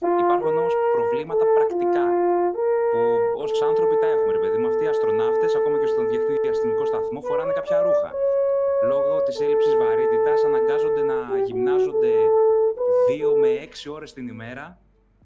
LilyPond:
\new Staff \with { instrumentName = "horn" } { \time 4/4 \tempo 4 = 141 f'4 ais'2 a'4 | f'2 ais'2 | a'1~ | a'1~ |
a'4 b'8 cis''8 d''4 cis''4~ | cis''2 a'2~ | a'2~ a'8 g'8 fis'4 | a'2 b'4 a'4 | }